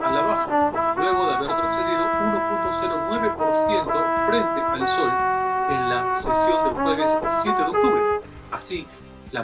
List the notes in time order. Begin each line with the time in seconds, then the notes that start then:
0.00 E4
0.48 D4
0.74 E4
0.96 F#4
1.48 E4
3.38 D#4
3.88 E4
4.80 F#4
6.26 D#4
6.75 C#4
6.98 D#4
7.23 E4
7.46 F#4
7.73 G#4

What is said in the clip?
a la baja, luego de haber retrocedido 1.09% frente al sol en la sesión del jueves 7 de octubre. Así, la